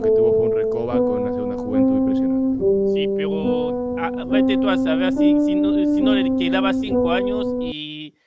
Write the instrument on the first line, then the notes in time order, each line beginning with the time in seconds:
tuba
0.00 A3
0.91 B3
1.72 C4
2.59 G3
3.42 B3
4.29 C4
5.15 D4
6.00 C4
6.90 B3